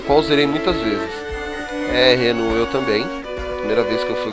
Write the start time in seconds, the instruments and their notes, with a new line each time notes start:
0.00 cello C#4, viola E4, violin A4 E5
1.08 cello D4, viola D4, violin F#5
1.66 violin B4
2.16 cello A#3, viola C#4, violin C#5
3.23 cello B3, viola F#4, violin B4 D5